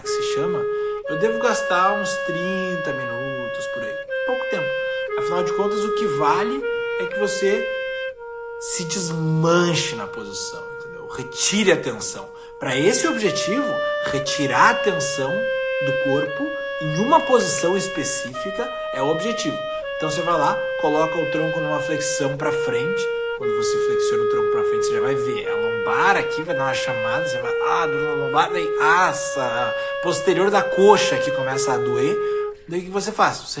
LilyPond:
\new Staff \with { instrumentName = "clarinet" } { \time 4/4 \tempo 4 = 59 gis'4 cis''2. | c''4 gis'4. ais'8 c''4 | ais'1~ | ais'8 c''8 d''4 cis''4 c''4 |
cis''2 dis''4. cis''8 | c''2 ais'4 gis'4~ | gis'4 ais'4 c''4 ais'4 | gis'8 cis''4. c''4 gis'4 | }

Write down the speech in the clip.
que se chama, eu devo gastar uns 30 minutos por aí. É pouco tempo. Afinal de contas, o que vale é que você se desmanche na posição, entendeu? Retire a tensão. Para esse objetivo, retirar a tensão do corpo em uma posição específica é o objetivo. Então você vai lá, coloca o tronco numa flexão para frente, quando você flexiona o tronco para frente, você já vai ver a lombar aqui, vai dar uma chamada, você vai, ah, dor na lombar, daí, ah, essa posterior da coxa aqui começa a doer. Daí o que você faz? Você